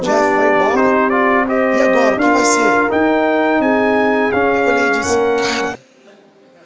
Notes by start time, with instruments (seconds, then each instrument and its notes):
0.00 tuba B3, trombone D4, horn G4
0.06 trumpet D5
0.72 tuba C4, trombone D#4, trumpet C5
1.09 trombone F4, trumpet D5
1.47 trombone G4, horn C5, trumpet D#5
2.16 tuba D4, trombone F4, horn A#4, trumpet F5
2.89 trombone D#4, tuba D#4, trumpet G5
3.59 tuba C4, horn G#4, trumpet G#5
4.32 tuba C#4, trombone C#4, trumpet F5
5.02 tuba A#3, horn A#4, trumpet F#5